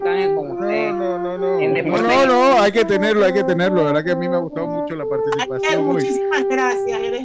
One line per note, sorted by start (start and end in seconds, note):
0.00 0.45 G4
0.47 1.35 F4
1.35 1.80 G4
1.80 2.70 F4
2.73 2.91 E4
2.91 3.14 D4
3.16 3.59 C4
3.59 4.03 D4
4.03 4.48 C4
4.50 4.95 D4
4.98 5.43 A4
5.43 7.20 G4